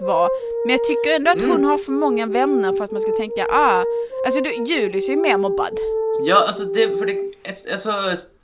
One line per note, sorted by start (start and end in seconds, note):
0.00 0.39 C5
0.39 1.20 A#4
1.22 1.83 G4
1.86 2.24 G#4
2.24 2.86 G4
2.88 3.27 A4
3.27 4.09 A#4
4.10 4.48 C5
4.48 4.68 A#4
4.72 4.90 G#4
4.90 5.68 G4
5.68 6.50 A4
6.53 7.35 G4